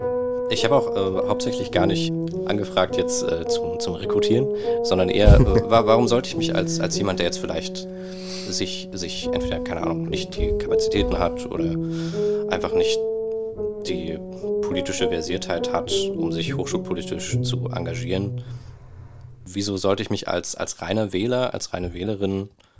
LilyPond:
\new Staff \with { instrumentName = "tuba" } { \time 4/4 \tempo 4 = 104 b4 ais4 b4 e4 | fis4 b4 ais4 gis4 | ais4 b8 ais8 gis8 fis8 e4 | fis1 |
b4 e8 fis8 gis8 a8 b4 | e4 gis4 a4. gis8 | fis4 gis8 cis'8 ais8 fis8 b8 g8 | e8 cis8 fis4 b,2 | }